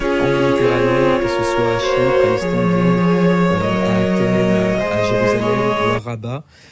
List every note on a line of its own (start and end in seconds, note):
0.00 0.58 C#4
0.00 1.79 F4
0.00 1.21 G#4
0.00 3.60 C#5
0.61 1.21 C4
1.22 2.41 A#3
1.22 1.81 A#4
1.79 2.39 F#4
1.79 2.39 C5
2.39 3.61 F3
2.39 3.58 G#4
2.39 4.79 C#5
3.58 4.81 F#3
3.58 4.78 A#4
3.58 5.99 D#5
4.79 5.99 G#3
4.79 5.99 G#4
4.79 5.38 C5
5.40 5.99 C#5